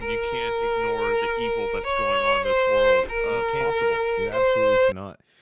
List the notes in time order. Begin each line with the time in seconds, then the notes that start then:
0.00 A#4
1.83 C#5
2.43 C5
3.08 A#4
4.32 C5